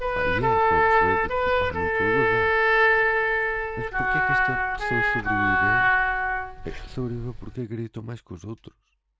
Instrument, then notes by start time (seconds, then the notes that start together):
oboe
0.00 B4
0.41 A4
1.29 B4
1.74 A4
3.91 F#4
4.78 G#4
5.24 F#4